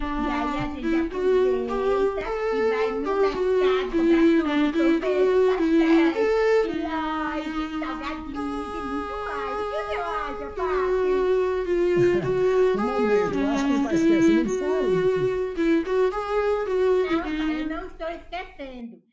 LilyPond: \new Staff \with { instrumentName = "viola" } { \time 4/4 \tempo 4 = 108 d'4. e'8 fis'4 g'4 | a'4. g'8 fis'4 e'4 | d'8 e'8 fis'4 e'4 a'4 | dis'2. gis'4~ |
gis'2. fis'4~ | fis'4 f'4 fis'4 gis'4 | cis'4 e'4 fis'2 | e'8 fis'8 gis'4 fis'8. e'16 dis'4 | }